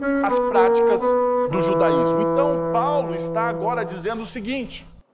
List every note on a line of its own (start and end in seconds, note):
0.00 0.25 C#4
0.27 0.52 B3
0.52 0.99 A#3
0.99 1.49 B3
1.50 4.00 E3